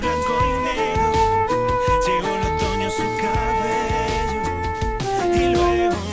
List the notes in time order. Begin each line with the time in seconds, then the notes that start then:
0.01 B4
0.75 A4
1.47 B4
2.23 A4
5.02 G4
5.20 F4